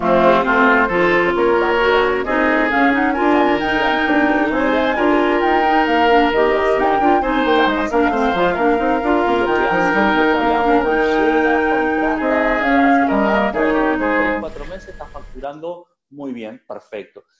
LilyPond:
<<
  \new Staff \with { instrumentName = "flute" } { \time 4/4 \tempo 4 = 133 f'4 c''2 cis''4~ | cis''4 dis''4 f''8 fis''8 gis''4 | g''2 gis''2 | g''4 f''4 dis''4 g''4 |
gis''8 g''8 dis''8 f''2~ f''8~ | f''4 g''2 f''4 | g''2. dis''4 | f''4 dis''4 cis''4 c''4 | }
  \new Staff \with { instrumentName = "oboe" } { \time 4/4 c'4 f'4 a'4 ais'4~ | ais'4 gis'2 ais'4~ | ais'2 c''4 ais'4~ | ais'1 |
c''4. ais'8 c''4 ais'4~ | ais'1~ | ais'2. gis'4~ | gis'4 ais'4 gis'8 g'8 gis'4 | }
  \new Staff \with { instrumentName = "clarinet" } { \time 4/4 a4 c'4 f'2 | fis'4 dis'4 cis'8 dis'8 f'4 | dis'2. f'4~ | f'8 dis'4 d'8 g'4. f'8 |
dis'4. d'8 c'8 f'8 d'8 dis'8 | f'4. dis'16 d'16 dis'4. d'8 | dis'1 | cis'4. ais8 dis'2 | }
  \new Staff \with { instrumentName = "bassoon" } { \time 4/4 f4 a4 f4 ais4~ | ais4 c'4 cis'4 d'4 | dis'4 d'4 c'4 d'4 | dis'4 ais4 dis4 dis'8 d'8 |
c'8 ais8 gis8 ais8 a8 f8 ais8 c'8 | d'8 ais8 dis8 f8 g8 dis8 ais4 | dis2. c'4 | cis'4 g4 dis4 gis4 | }
>>